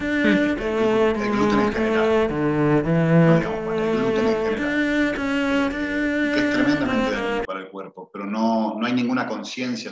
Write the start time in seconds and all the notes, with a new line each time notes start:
0.00 D4
0.58 A3
1.15 G#3
1.72 A3
2.29 D3
2.84 E3
3.43 A3
4.57 D4
5.16 C#4
5.71 D4
6.86 C4
7.13 A#3